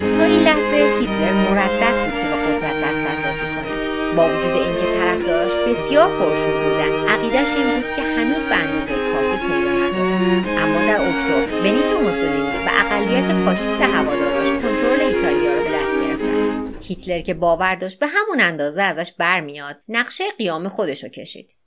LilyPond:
<<
  \new Staff \with { instrumentName = "violin" } { \time 4/4 \tempo 4 = 115 gis'4 c''4 dis''4 f''4~ | f''4 g''2 dis''4~ | dis''2 d''4 dis''4~ | dis''2 f''4 g''4~ |
g''4 gis''2 ais''4 | gis''4 fis''4 dis''4 f''4~ | f''4 dis''2 cis''4 | c''4 ais'2 gis'4 | }
  \new Staff \with { instrumentName = "violin" } { \time 4/4 dis'4 gis'4 ais'4 c''4 | ais'1 | c''2 ais'2~ | ais'1~ |
ais'4 gis'4 cis''2 | c''4 ais'4 gis'2 | ais'2 gis'8 g'16 fis'16 f'8 g'8 | gis'2 g'4 dis'4 | }
  \new Staff \with { instrumentName = "viola" } { \time 4/4 c'4 dis'2. | d'4 dis'2 g'4~ | g'4 f'2 g'4~ | g'2 d'4 dis'4~ |
dis'2 f'4 fis'8 f'8 | dis'4 cis'4 dis'4 cis'4~ | cis'2 c'4 cis'4 | dis'4 f'4 dis'8 cis'8 c'4 | }
  \new Staff \with { instrumentName = "cello" } { \time 4/4 gis,4 gis4 g4 gis4 | ais4 dis2 dis'4 | c'4 a4 ais4 dis4~ | dis2 ais4 dis'4 |
cis'4 c'4 cis'4 fis4 | gis4 ais4 c'4 cis'4 | ais4 fis4 gis4 ais4 | c'4 cis'8 ais8 dis'4 gis4 | }
>>